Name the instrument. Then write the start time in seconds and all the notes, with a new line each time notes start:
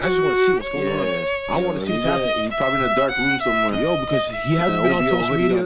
violin
0.02 F#4
0.60 C#5
1.86 D#5
2.51 E5
3.08 F#5
3.39 E5
3.72 D#5
4.32 E5